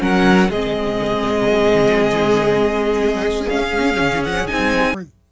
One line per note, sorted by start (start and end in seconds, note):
0.00 0.49 F#3
0.00 0.50 C#4
0.00 0.49 A#4
0.00 0.51 F#5
0.49 3.47 G#3
0.49 3.50 C4
0.49 4.94 G#4
0.49 3.48 D#5
3.48 4.49 C#4
3.48 4.47 C#4
3.48 4.23 F5
4.24 4.47 F#5
4.47 4.94 C4
4.47 4.94 D#4
4.47 4.94 G#5